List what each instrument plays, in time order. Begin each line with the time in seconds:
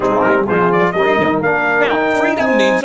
0.00 tuba G#3, trombone C4, horn D#4, trumpet G#4
0.21 tuba G3, trumpet A#4
0.45 tuba F3, trombone F4, horn G#4, trumpet C5
0.71 trumpet D5
0.92 tuba G3, trombone D#4, horn A#4, trumpet D#5
1.18 tuba D#3
1.40 tuba A#3, trombone D4, trumpet F5
1.88 tuba D#4, trombone D#4, trumpet G5
2.12 tuba D4
2.37 tuba C4, horn C5, trumpet G#5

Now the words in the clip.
dry ground to freedom. Now, freedom needs